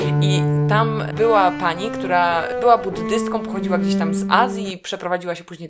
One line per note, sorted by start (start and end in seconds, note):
0.00 1.18 D3
1.18 1.74 D4
1.74 2.33 C4
2.33 2.92 B3
2.95 3.53 A3
3.53 4.71 G3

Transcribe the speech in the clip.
i tam była pani, która była buddystką, pochodziła gdzieś tam z Azji, przeprowadziła się później